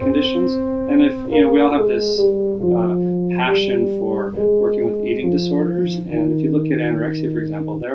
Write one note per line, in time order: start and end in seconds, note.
0.00 1.30 C4
1.30 1.74 A#3
1.76 2.16 G#3
2.16 2.60 G3
2.62 3.45 F3
3.45 4.32 G3
4.36 5.22 G#3
5.22 6.08 F3
6.08 7.82 D#3